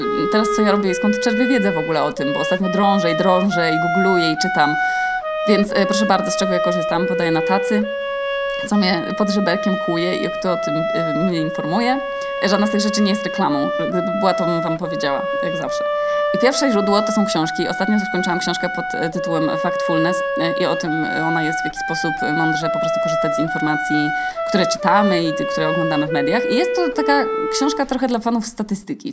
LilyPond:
\new Staff \with { instrumentName = "clarinet" } { \time 4/4 \tempo 4 = 69 gis'4 b'4. cis''8 dis''4 | f''4 fis''4 dis''8 cis''8 dis''4 | b'4 cis''4 dis''2 | e''4 cis''2~ cis''8 d''8 |
e''4 cis''4 d''4 e''4 | fis''2 cis''2 | fis''4 g''8 fis''8 e''4 fis''4 | e''8 d''8 cis''4 b'4 a'4 | }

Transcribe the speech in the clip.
teraz co ja robię i skąd czerpię wiedzę w ogóle o tym, tym, bo ostatnio drążę i drążę i googluję i czytam. Więc e, proszę bardzo, z czego ja korzystam? Podaję na tacy co mnie pod żeberkiem kłuje i kto o tym y, mnie informuje. Żadna z tych rzeczy nie jest reklamą. Gdyby była, to bym wam powiedziała, jak zawsze. I pierwsze źródło to są książki. Ostatnio skończyłam książkę pod e, tytułem Factfulness e, i o tym ona jest w jaki sposób mądrze po prostu korzystać z informacji, które czytamy i które oglądamy w mediach. I jest to taka książka trochę dla fanów statystyki.